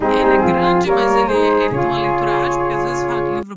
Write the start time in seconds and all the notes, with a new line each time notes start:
0.00 G#3 C4 D#4 G#4
0.21 G3
0.42 F3 F4
0.84 G3 A#3 A#4 C#5
1.27 G#3 D#4 G#4 C5
1.71 C#3 F4 C#5